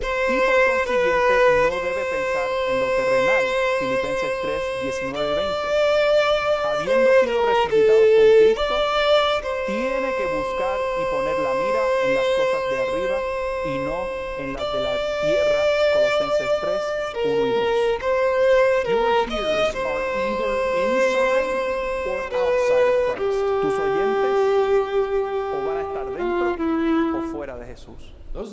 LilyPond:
\new Staff \with { instrumentName = "violin" } { \time 4/4 \tempo 4 = 70 c''4 b'4 c''2~ | c''2 d''2 | c''8 ais'8 a'4 d''4 c''4~ | c''1~ |
c''4 d''2. | ais'4 c''4 ais'8 dis''8 c''4~ | c''2 b'4 g'4~ | g'2~ g'8 f'8 e'4 | }